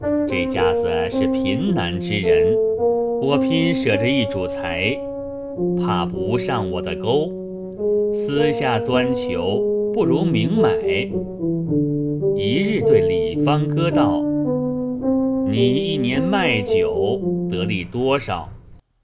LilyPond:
\new Staff \with { instrumentName = "tuba" } { \time 4/4 \tempo 4 = 108 d'8 c'8 ais4 c'4 f4 | a4 ais4 c'4 cis'4~ | cis'2 f4 fis4~ | fis2 gis4 ais4 |
b4 gis4 e4 a8 g8 | fis8 e8 d4 g4 a4 | d4 d'4 b4 c'4 | g4 c'8 b8 a8 g8 f4 | }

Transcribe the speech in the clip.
这家子是贫难之人，我拼舍着一主财，怕不上我的钩，私下钻求。”不如明买。一日对李方哥道：“你一年卖酒得利多少？”